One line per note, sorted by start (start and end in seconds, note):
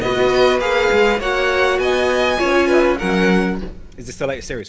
0.00 0.59 B3
0.00 0.60 F#4
0.00 1.19 B4
0.00 0.59 D#5
0.59 0.89 A#3
0.59 1.19 G#4
0.59 1.19 F5
0.91 1.19 G#3
1.19 1.78 A#3
1.19 2.37 F#4
1.19 1.79 C#5
1.19 1.78 F#5
1.78 2.37 B3
1.78 2.38 D#5
1.78 2.97 G#5
2.37 3.00 C#4
2.37 2.97 F4
2.37 2.67 C#5
2.67 2.97 B4
2.98 3.60 F#3
2.98 3.59 C#4
2.98 3.58 A#4
2.98 3.58 F#5